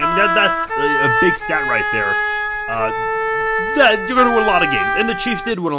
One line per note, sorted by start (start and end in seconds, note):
0.00 0.67 E4
0.69 1.38 A4
1.39 2.77 G#4
2.78 4.14 A4
4.14 5.52 G4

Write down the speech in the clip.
I mean that that's a, a big stat right there. Uh, that you're going to win a lot of games, and the Chiefs did win a